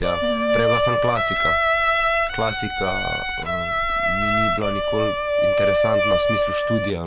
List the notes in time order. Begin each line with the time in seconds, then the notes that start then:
0.02 D5
1.15 E5
2.29 F#5
3.45 E5
4.62 D5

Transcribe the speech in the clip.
Ja. Ja. Prej je bila samo klasika. Klasika uh, mi ni bila nikoli interesantna v smislu študija,